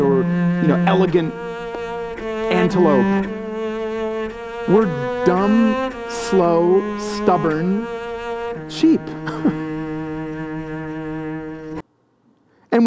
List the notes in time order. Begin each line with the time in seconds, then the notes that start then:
0.00 F3
1.10 A#3
2.19 A3
2.70 G3
3.25 A3
4.30 A#3
4.82 B3
5.39 C4
5.91 A#3
6.43 G#3
7.51 A#3
8.55 D#3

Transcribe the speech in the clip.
or, you know, elegant antelope. We're dumb, slow, stubborn sheep. and